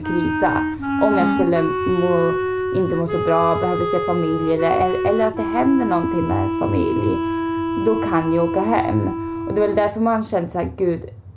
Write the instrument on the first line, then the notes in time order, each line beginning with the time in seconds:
clarinet
0.00 D#4
0.78 C#4
1.52 F#4
3.06 G#4
4.55 F#4
5.33 E4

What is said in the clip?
krisa. Om jag skulle må, inte må så bra, behöver se familj eller, eller att det händer någonting med ens familj. Då kan jag åka hem. Och det är väl därför man känner så här, gud,